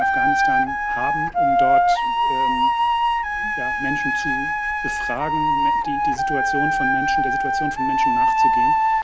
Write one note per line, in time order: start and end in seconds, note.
0.00 0.65 G5
0.65 1.30 G#5
1.34 1.95 F5
1.95 3.23 A#5
3.23 5.16 G#5
5.18 5.83 A#5
5.83 6.16 G#5
6.16 7.75 G5
7.75 9.02 A5